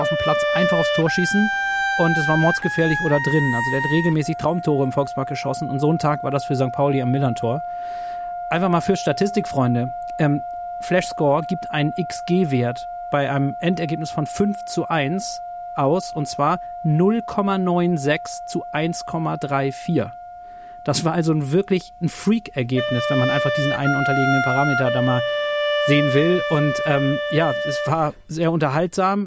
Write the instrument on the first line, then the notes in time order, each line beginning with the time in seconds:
clarinet
0.00 D5
1.05 G5
2.60 G#5
3.10 A#5
4.15 F5
22.75 D5
23.83 F5
24.83 D5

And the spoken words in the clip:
auf dem Platz einfach aufs Tor schießen und es war mordsgefährlich oder drin. Also der hat regelmäßig Traumtore im Volkspark geschossen und so ein Tag war das für St. Pauli am Millantor. Einfach mal für Statistikfreunde. Ähm, Flashscore gibt einen XG-Wert bei einem Endergebnis von 5 zu 1 aus, und zwar 0,96 zu 1,34. Das war also ein wirklich ein Freak-Ergebnis, wenn man einfach diesen einen unterliegenden Parameter da mal sehen will. Und ähm, ja, es war sehr unterhaltsam,